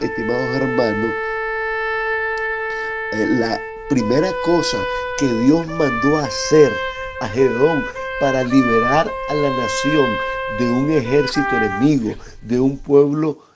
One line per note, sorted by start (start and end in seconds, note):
0.00 3.96 A4
3.97 5.67 B4
5.67 6.22 D5
6.22 7.36 C5
7.37 7.93 B4
7.94 8.49 C5
8.49 9.05 D5
9.05 11.03 C5
11.04 11.32 B4
11.34 11.90 G4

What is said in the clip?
estimados hermanos, eh, la primera cosa que Dios mandó hacer a Gedeón para liberar a la nación de un ejército enemigo, de un pueblo